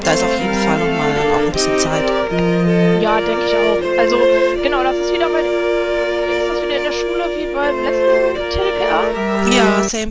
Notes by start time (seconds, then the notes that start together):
0.00 A3 C4 C5 F5
0.40 G3 A#4
0.76 A3 A4
1.16 A#3 D4
1.51 C4 D#4 G4 D#5
1.90 G4 A#4 D5
2.29 F3 F4 D#5
2.65 A4
3.02 A#3 A#4 D5
3.80 A3 C5
4.55 A#3 A#4 D5
7.59 A3 C5
8.34 A#3 A#4 D5
8.78 A3
9.13 G3 G4 E5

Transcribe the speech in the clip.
da ist auf jeden Fall nochmal dann auch ein bisschen Zeit. Ja, denke ich auch. Also genau, das ist wieder bei ist das wieder in der Schule wie beim letzten TDPA? Ja, same